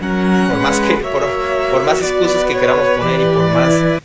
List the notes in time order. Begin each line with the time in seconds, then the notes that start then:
0.00 F#3 C#4 A#4 F#5
0.51 G#3 B4
1.00 A#3 F#4 C#5 E5
2.01 B3 B4 D5
2.52 C#5
3.00 E3 G4 D5
3.52 E4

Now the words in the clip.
Por más que, por, por más excusas que queramos poner y por más